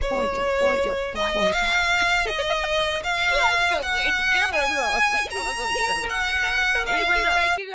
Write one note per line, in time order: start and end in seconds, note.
0.01 1.15 C#5
1.15 1.52 D#5
1.52 2.26 F5
2.26 3.02 D#5
3.03 3.79 F5
3.82 4.52 F#5
4.52 5.28 G#5
5.30 6.06 A#5
6.09 6.85 F#5
6.86 7.58 F5